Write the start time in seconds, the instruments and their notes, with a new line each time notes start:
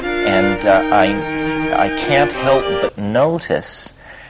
0.00 cello D4, viola F4, violin A#4 F5
0.57 viola D#4, cello D#4, violin G5
1.17 cello D#3
1.75 cello D#4
2.03 cello D4, viola F4
2.32 cello C4, viola G4, violin D#5
2.61 cello A#3, violin D5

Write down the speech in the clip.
and uh, I I can't help but notice